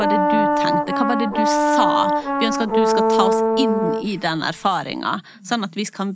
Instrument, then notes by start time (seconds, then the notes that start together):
trombone
0.00 D4
0.86 C#4
1.34 D4
2.23 C#4
2.70 A3